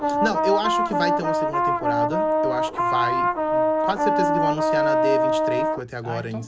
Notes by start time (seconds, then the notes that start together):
0.00 D4
0.33 D#4
0.63 F4
0.91 D4
1.22 D#4
1.52 F4
1.82 D4
2.10 D#4
2.76 F4
3.35 D#4
3.96 D4
4.56 D#4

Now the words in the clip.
Não, eu acho que vai ter uma segunda temporada. Eu acho que vai. Quase certeza que vão anunciar na D23, que vai ter agora ah, então, em É,